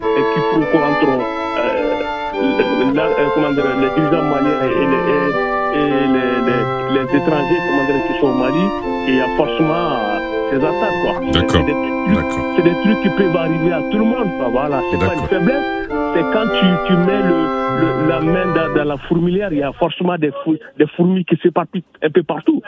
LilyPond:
<<
  \new Staff \with { instrumentName = "oboe" } { \time 4/4 \tempo 4 = 102 cis''4 d''4 e''4 f''4 | g''4 f''2 e''4 | d''2 e''2 | a''2 ais''4 a''4 |
g''2 a''4 g''4~ | g''1~ | g''4 a''4 g''4 f''4~ | f''4 e''2 d''4 | }
  \new Staff \with { instrumentName = "flute" } { \time 4/4 a'4. gis'8 a'2 | b'4 c''4 d''4. c''8~ | c''4 d''4 c''2~ | c''2 d''4 a'4 |
d''4 c''2.~ | c''1~ | c''2. d''4~ | d''4 c''2 b'4 | }
  \new Staff \with { instrumentName = "saxophone" } { \time 4/4 e'4 d'4 e'4 d'4~ | d'4 a'4 g'2 | a'4 g'2. | f'1~ |
f'4 e'4 f'4 e'4~ | e'1~ | e'4 f'4 g'4 a'4 | g'2.~ g'8. f'16 | }
  \new Staff \with { instrumentName = "tuba" } { \time 4/4 a4 b4 cis'4 d'4 | g4 a4 b4 c'4 | f4 b4 c'4 c4 | f4 f'8 e'8 d'4 c'4 |
ais4. a8 g8 f8 c'4~ | c'1~ | c'4 f'4 e'4 d'8 c'8 | b4 c'4 c4 g4 | }
>>